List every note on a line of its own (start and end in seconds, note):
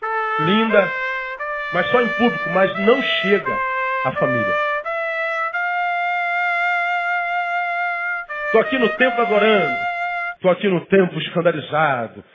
0.02 0.69 A4
0.69 1.38 C5
1.38 2.74 D5
2.74 3.43 E5
3.44 4.13 C5
4.14 4.83 D5
4.84 5.52 E5
5.52 8.28 F5
8.28 8.63 D5
8.63 8.98 D#5
8.98 10.36 F5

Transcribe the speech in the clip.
linda, mas só em público, mas não chega à família. Estou aqui no templo adorando. Estou aqui no templo escandalizado.